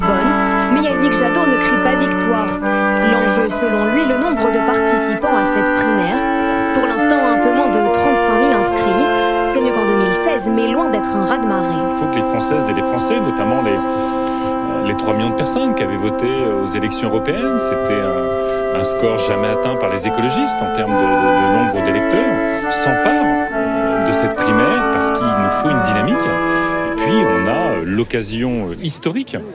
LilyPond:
<<
  \new Staff \with { instrumentName = "flute" } { \time 4/4 \tempo 4 = 69 a'4 d''2 b'4 | e''2 g''2 | f''2. g''4~ | g''1~ |
g''1 | e''2. fis''4 | g''4 e''4 fis''4 e''4 | d''2. cis''4 | }
  \new Staff \with { instrumentName = "oboe" } { \time 4/4 e'4 a'2 g'4 | b'4 a'4 g'4 a'4~ | a'4 d''4 c''4 d''4 | c''1~ |
c''1~ | c''1 | b'4 a'2~ a'8 g'8 | fis'4 e'8 fis'8 gis'4 a'4 | }
  \new Staff \with { instrumentName = "clarinet" } { \time 4/4 cis'4 d'2.~ | d'4 cis'4 d'4 e'4 | d'8 f'2.~ f'8 | e'1~ |
e'1 | g'2. a'4 | d'4 e'4 d'4 cis'4 | d'8 cis'8 b4 e'2 | }
  \new Staff \with { instrumentName = "bassoon" } { \time 4/4 g4 f4 fis4 g4 | gis4 a4 b4 cis'4 | d'4 ais4 a4 ais4 | c'1~ |
c'1~ | c'2 b4 a4 | b4 cis'4 d'4 a4 | b8 a8 gis8 fis8 e4 a4 | }
>>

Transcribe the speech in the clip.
bonne, mais Yannick Jadot ne crie pas victoire. L'enjeu, selon lui, le nombre de participants à cette primaire. Pour l'instant, un peu moins de 35 000 inscrits. C'est mieux qu'en 2016, mais loin d'être un raz-de-marée. Il faut que les Françaises et les Français, notamment les, les 3 millions de personnes qui avaient voté aux élections européennes. C'était un, score jamais atteint par les écologistes en termes de, nombre d'électeurs, s'emparent euh, de cette primaire parce qu'il nous faut une dynamique. Et puis, on a euh, l'occasion historique